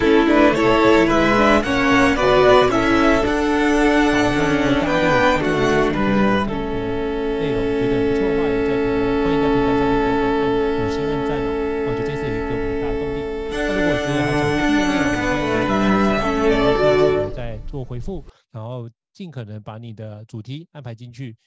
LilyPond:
<<
  \new Staff \with { instrumentName = "violin" } { \time 4/4 \tempo 4 = 111 a'8 b'8 cis''4 e''4 fis''4 | d''4 e''4 fis''2~ | fis''4 g''4 fis''4 e''4~ | e''1~ |
e''1~ | e''1~ | e''4 fis''2.~ | fis''4 e''4. d''4. | }
  \new Staff \with { instrumentName = "violin" } { \time 4/4 e'4 a'4 b'4 cis''4 | b'4 a'2.~ | a'4 b'4 fis'4 b'4 | a'1~ |
a'1~ | a'1~ | a'1 | b'2 a'2 | }
  \new Staff \with { instrumentName = "viola" } { \time 4/4 cis'8 d'8 e'4. d'8 cis'4 | fis'4 e'4 d'2~ | d'1 | cis'1~ |
cis'1~ | cis'1~ | cis'4 d'2.~ | d'2 cis'4 fis'4 | }
  \new Staff \with { instrumentName = "cello" } { \time 4/4 a2 gis4 ais4 | b4 cis'4 d'2 | cis'4 b4 a4 g4 | a1~ |
a1~ | a1~ | a4 d'4 d4 d'8 cis'8 | b8 a8 g4 a4 d4 | }
>>